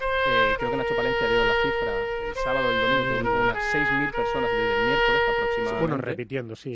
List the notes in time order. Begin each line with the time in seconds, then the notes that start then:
0.00 C5
0.58 A#4
2.35 C5
3.24 A#4
3.53 G#4
4.13 A#4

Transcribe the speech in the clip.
Eh, creo que Nacho Palencia dio la cifra el sábado o el domingo, que Mil. un- unas 6.000 personas desde el miércoles Sí, aproximadamente. bueno, repitiendo, sí.